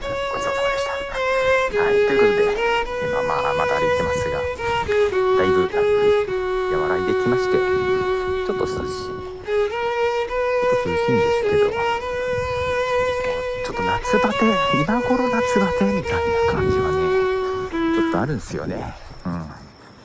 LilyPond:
\new Staff \with { instrumentName = "violin" } { \time 4/4 \tempo 4 = 105 cis''2 c''4 gis'4~ | gis'8 ais'8 b'2. | ais'8 gis'8 fis'4 gis'4 fis'4~ | fis'1~ |
fis'8 gis'8 ais'4 b'4 ais'4 | gis'8 ais'8 b'2. | ais'8 b'8 cis''4 b'2 | ais'4 fis'2 e'4 | }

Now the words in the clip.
ごちそうさまでした。はい。ということで今まあまだ歩いてますがだいぶ和らいできましてちょっと涼しい。ちょっと涼しいんですけどもうちょっと夏バテ今頃夏バテみたいな感じはねちょっとあるんですよね。うん、ま